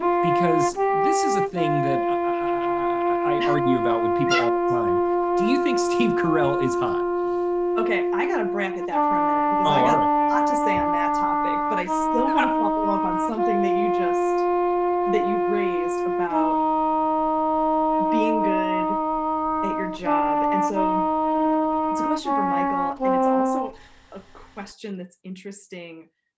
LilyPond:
\new Staff \with { instrumentName = "saxophone" } { \time 4/4 \tempo 4 = 81 f'4 g'4 f'2~ | f'1~ | f'1 | d'1 |
dis'2 f'2~ | f'2 dis'2~ | dis'2. d'4 | dis'2 cis'4 c'4 | }